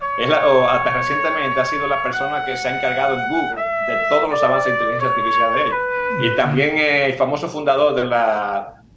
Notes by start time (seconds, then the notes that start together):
0.00 C#5
2.12 F#5
3.56 E5
4.31 D5
4.99 C#5
5.71 B4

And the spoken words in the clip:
es la, o hasta recientemente, ha sido la persona que se ha encargado en Google de todos los avances de inteligencia artificial de ellos. Y también eh, el famoso fundador de la